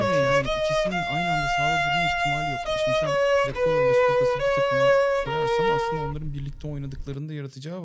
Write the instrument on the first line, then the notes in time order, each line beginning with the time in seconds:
violin
0.00 C#5
0.45 D#5
0.91 F5
2.65 D#5
3.06 C#5
3.55 B4
4.39 C#5
5.25 A#4